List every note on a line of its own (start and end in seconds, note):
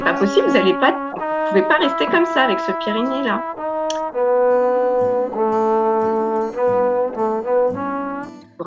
0.00 1.16 C#4
1.19 1.79 D#4
1.81 3.56 E4
3.56 4.13 D#4
4.13 5.32 B3
5.34 6.53 A3
6.53 7.13 B3
7.14 7.43 A3
7.43 7.73 B3
7.73 8.29 C#4